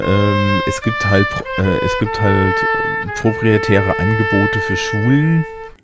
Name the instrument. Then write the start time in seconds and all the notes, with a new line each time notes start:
oboe
0.00 C5
0.81 D5
1.44 C5
1.63 B4
2.04 A4
3.06 G#4
3.24 A4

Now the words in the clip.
Ähm, es gibt halt, äh, es gibt halt äh, proprietäre Angebote für Schulen,